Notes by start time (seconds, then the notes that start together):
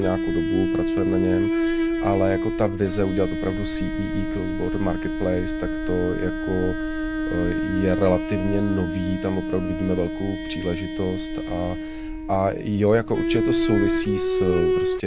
0.00 E4
2.83 D#4
13.14 E4
14.04 F#4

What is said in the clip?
nějakou dobu, pracujeme na něm, ale jako ta vize udělat opravdu CEE, Cross Border Marketplace, tak to jako je relativně nový, tam opravdu vidíme velkou příležitost a, a jo, jako určitě to souvisí s prostě